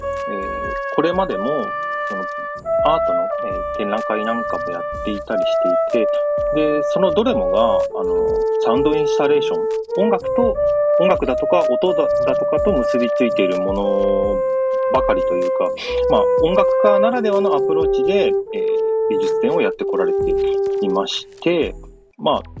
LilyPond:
\new Staff \with { instrumentName = "horn" } { \time 4/4 \tempo 4 = 91 cis''2 d''2 | e''4 d''2. | e''4 d''2 cis''4 | a'2. ais'8 c''8 |
d''4 dis''4 d''2~ | d''4 c''2. | b'4 c''4 g'2 | a'2 g'2 | }